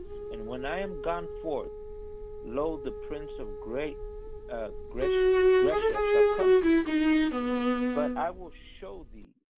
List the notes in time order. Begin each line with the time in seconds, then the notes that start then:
0.00 G#4
5.01 F#4
5.71 G#4
5.81 A4
5.94 G#4
6.39 F#4
6.62 E4
6.86 D#4
7.31 B3